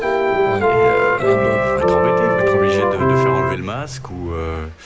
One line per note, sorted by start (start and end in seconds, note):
0.00 0.31 A#3
0.00 0.59 E4
0.00 0.60 G4
0.00 0.60 G5
0.32 0.59 G3
0.59 1.18 A3
0.59 1.21 F4
0.59 0.89 A4
0.59 1.19 F5
0.89 1.19 B4
1.19 1.80 G3
1.19 1.79 G4
1.19 2.68 C5
1.19 1.78 E5
1.79 2.38 F3
1.79 2.38 A4
1.79 2.97 D5
2.38 2.98 G3
2.38 2.79 G4
2.70 2.97 B4
2.79 2.94 F4
2.97 3.58 C3
2.97 3.58 E4
2.97 3.56 G4
2.97 3.57 C5